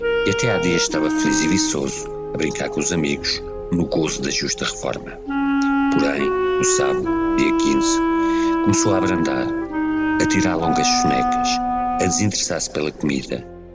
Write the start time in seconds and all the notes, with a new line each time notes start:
0.00 A#4
0.88 D#4
1.74 G#4
5.26 C#4
6.16 F#4
7.02 E4
9.69 D#4
10.56 B3